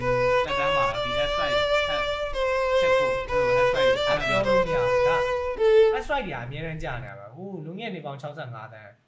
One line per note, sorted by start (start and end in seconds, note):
0.00 0.47 B4
0.47 0.93 C#5
0.93 2.33 D5
2.33 3.26 C5
3.28 3.74 B4
3.74 3.96 C5
3.96 4.19 D5
4.19 4.43 E5
4.43 4.65 C5
4.65 5.56 B4
5.56 6.03 A4